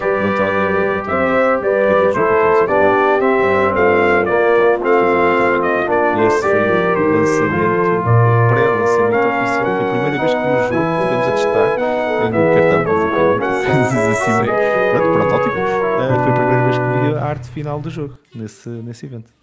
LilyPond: <<
  \new Staff \with { instrumentName = "trumpet" } { \time 4/4 \tempo 4 = 112 d''2 e''4 d''4 | c''4 d''4 e''4 f''4 | d''4 f''4. dis''8 d''8 c''8 | d''4 c''2 d''4~ |
d''4 f''4 fis''2 | gis''2 fis''4 e''4 | cis''4 fis''4 e''4 dis''4 | cis''2 b'2 | }
  \new Staff \with { instrumentName = "horn" } { \time 4/4 b'2 c''4 b'4 | a'4 g'2 f'4~ | f'1 | ais'2 a'4 ais'4~ |
ais'2. b'4~ | b'2~ b'8 a'8 gis'4 | e'4 fis'4 gis'8 ais'8 b'4~ | b'4 ais'4 fis'2 | }
  \new Staff \with { instrumentName = "trombone" } { \time 4/4 g'1 | e'4 d'4 c'2 | ais4 c'2 d'4 | g'2 f'2~ |
f'4 cis'2 dis'4 | e'2 dis'4 b4 | a8 b8 cis'8 dis'8 e'8 fis'8 gis'4~ | gis'4 fis'8 e'8 d'2 | }
  \new Staff \with { instrumentName = "tuba" } { \time 4/4 g2 c'4 g4 | a4 b4 c'4 a4 | ais4 a2 ais8 a8 | g8 f8 dis4 f4 ais,4 |
ais2 fis4 b4 | e8 fis8 gis8 a8 b4 e4 | a8 gis8 ais8 c'8 cis'4 gis8 fis8 | e8 cis8 fis4 b,2 | }
>>